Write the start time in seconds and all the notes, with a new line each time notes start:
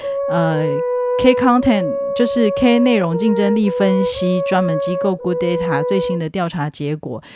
0.00 C#5
0.51 B4
1.55 C#5
3.10 A#4
3.63 B4
4.13 C#5
5.19 B4